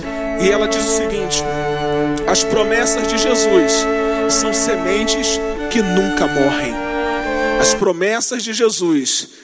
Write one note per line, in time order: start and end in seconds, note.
0.00 1.12 A3
0.00 1.11 C#4
0.00 6.67 A4
0.00 1.15 E5
1.12 2.22 D3
1.12 2.25 D4
1.12 2.24 F#5
2.22 5.55 A3
2.22 5.58 C#4
2.22 5.56 E5
5.56 6.68 D4
5.56 7.80 D4
5.56 6.68 F#5
6.67 7.23 A#3
6.67 7.23 A#4
6.67 7.81 G5
7.23 7.79 A3
7.23 7.80 C5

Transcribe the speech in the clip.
E ela diz o seguinte: as promessas de Jesus são sementes que nunca morrem. As promessas de Jesus